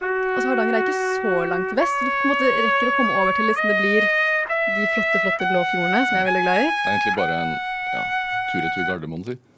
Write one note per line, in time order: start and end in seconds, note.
0.01 1.79 F#4
1.79 3.55 C#5
3.55 4.45 D#5
4.49 5.38 E5
5.39 6.26 F#5
6.26 7.15 G#5
7.17 8.96 F#5